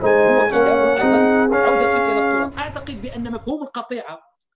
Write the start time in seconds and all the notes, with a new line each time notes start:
0.00 G#3 D#4 C5 G#5
0.49 A#3 C#4 C#5 F#5
0.99 C4 D#4 G#4
1.51 C#4 F5